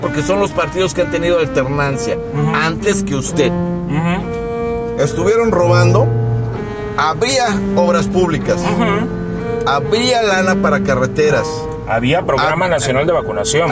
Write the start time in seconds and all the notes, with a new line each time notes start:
0.00 D4
0.47 D#4
0.94 D4
1.38 C4
1.90 A#3
2.34 A3
2.79 G3
3.30 F3
4.22 A#3
5.60 A#2
6.56 G#3
7.49 G3
8.44 F3
9.38 A#3
9.83 G#3
10.32 G3
11.27 D#3